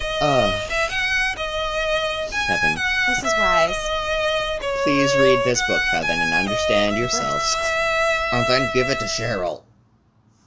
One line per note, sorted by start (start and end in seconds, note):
0.00 0.68 D#5
0.69 0.89 E5
0.89 1.35 F#5
1.36 2.29 D#5
2.31 2.75 G#5
2.75 3.22 F#5
3.24 3.67 E5
3.67 4.59 D#5
4.61 5.53 C#5
5.54 6.00 F#5
6.01 6.46 G#5
6.46 6.89 D#5
6.89 9.43 E5